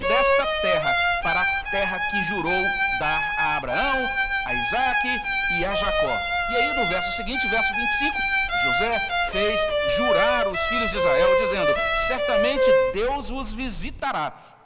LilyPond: \new Staff \with { instrumentName = "violin" } { \time 4/4 \tempo 4 = 148 cis''4 dis''4 f''4 g''4 | gis''2 g''4. gis''8~ | gis''4 g''2 gis''4~ | gis''4 g''4 dis''4 f''4~ |
f''2 g''4 gis''4 | g''4 f''4 g''8 f''8 dis''4 | d''2 e''4 c''4~ | c''8 d''8 e''4 d''4 c''4 | }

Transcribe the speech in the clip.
desta terra para a terra que jurou dar a Abraão, a Isaac e a Jacó. E aí no verso seguinte, verso 25, José fez jurar os filhos de Israel, dizendo: Certamente Deus vos visitará